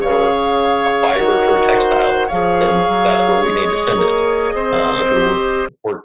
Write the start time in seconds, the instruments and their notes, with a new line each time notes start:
0.00 bassoon C#3, clarinet G#4, oboe C#5, flute F5
1.14 bassoon D#3, clarinet F#4, flute F#5
1.74 oboe C5
2.27 bassoon F3, clarinet G#4, oboe C#5, flute F5
2.88 bassoon F#3
3.42 bassoon G#3, flute D#5
3.96 bassoon A#3
4.53 bassoon C4, oboe C5
5.11 clarinet G4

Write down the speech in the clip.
you know, a fiber for a textile, then that's where we need to send it. Um, if it would work